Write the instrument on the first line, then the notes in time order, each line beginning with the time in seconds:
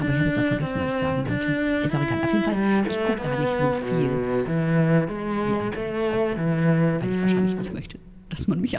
cello
0.00 D4
0.60 C4
1.28 D4
1.89 E4
2.52 G3
2.88 A3
3.17 B3
3.81 B2
4.46 E3
5.08 G#3
5.75 A3
6.36 E3
7.01 F#3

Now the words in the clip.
aber ich habe jetzt auch vergessen, was ich sagen wollte. Ist auch egal. Auf jeden Fall, ich gucke gar nicht so viel, wie andere jetzt aussehen. Weil ich wahrscheinlich nicht möchte, dass man mich